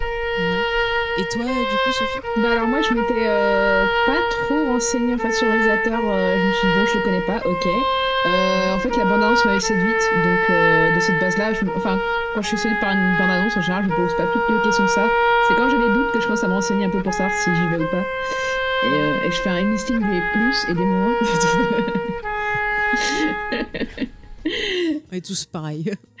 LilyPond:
\new Staff \with { instrumentName = "oboe" } { \time 4/4 \tempo 4 = 81 ais'2 c''4 ais'8 a'8 | ais'2. a'4 | ais'2 c''2 | ais'4 a'2~ a'8. ais'16~ |
ais'8. gis'2 ais'4~ ais'16~ | ais'2. gis'4 | c''2. gis'4 | ais'2 gis'2 | }